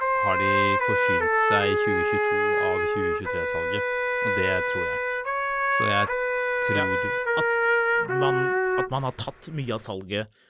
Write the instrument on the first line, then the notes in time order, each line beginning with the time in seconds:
trumpet
0.00 C5
0.80 B4
1.21 A4
1.60 G#4
3.24 B4
5.24 C#5
6.08 B4
7.25 A#4
8.09 F#4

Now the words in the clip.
har de forsynt seg i 2022 av 2023-salget, og det tror jeg. Så jeg tror At man, at man har tatt mye av salget